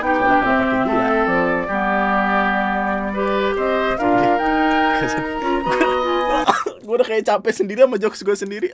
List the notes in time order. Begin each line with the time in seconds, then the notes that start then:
0.00 B3 D#4 G4 G5
0.23 D4
0.43 C4 E5
0.86 A3 A4
1.26 F3 D5
1.67 G3 B3 G4
3.13 G4 B4
3.56 C4 C5 D#5
3.97 D4 F4 A#4 F5
4.38 D#4 G5
4.99 G#5
5.22 A#5
5.40 C#4 F4
5.62 B3 F#4 D#5
6.02 F4 G#5
6.26 D#4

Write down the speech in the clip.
Soalnya kalau pakai gula aduh nggak jadi deh. Nggak jadi. Gua gua udah kayak capek sendiri sama jokes gua sendiri.